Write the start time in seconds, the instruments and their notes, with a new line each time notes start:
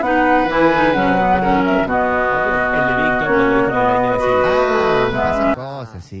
0.00 bassoon B3, clarinet D#4, oboe B4, flute F#5
0.48 bassoon E3, clarinet E4, flute G#5
0.74 clarinet D#4
0.92 bassoon F#3, clarinet C#4, flute F#5
1.17 clarinet B3
1.41 clarinet C#4, oboe A#4
1.65 flute E5
1.84 bassoon B2, clarinet B3, oboe F#4
1.90 flute D#5
3.23 bassoon A#3, clarinet C#4, flute C#5
3.69 clarinet B3, bassoon B3, flute D#5
4.18 clarinet F#4, oboe B4
4.68 bassoon A3
5.11 bassoon G#3, clarinet B3, flute E5
5.35 clarinet C#4